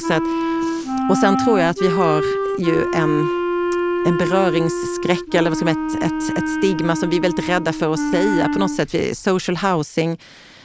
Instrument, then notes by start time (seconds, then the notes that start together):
clarinet
0.00 E4
0.83 C4
1.76 G4
2.60 F4
5.27 D#4
7.91 D4